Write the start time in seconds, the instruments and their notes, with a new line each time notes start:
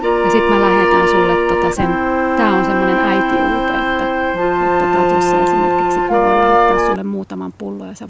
0.00 bassoon A#3, clarinet F4, oboe D5, flute A#5
1.76 bassoon C4, clarinet E4, oboe C5, flute G5
4.33 bassoon F3, clarinet F4, flute A5
6.08 bassoon A#3, oboe D5, flute F5
6.75 flute G#5